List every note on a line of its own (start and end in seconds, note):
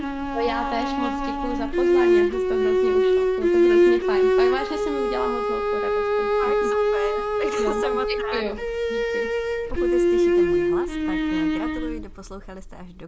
0.00 1.71 C#4
1.73 2.30 F4
2.32 3.42 F#4
3.42 3.99 F4
4.01 4.56 F#4
4.56 8.56 G#4
8.57 9.71 A#4
9.75 10.88 F4
10.88 12.02 D#4